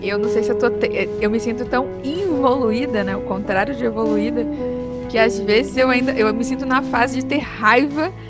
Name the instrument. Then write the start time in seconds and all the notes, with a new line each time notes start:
tuba
0.00 G#3
1.70 F#3
2.28 B3
3.44 C#4
4.00 D4
4.56 B3
5.15 G3
5.74 C4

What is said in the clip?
eu não sei se eu tô. Te... É, eu me sinto tão involuída, né? O contrário de evoluída, que às vezes eu ainda. Eu me sinto na fase de ter raiva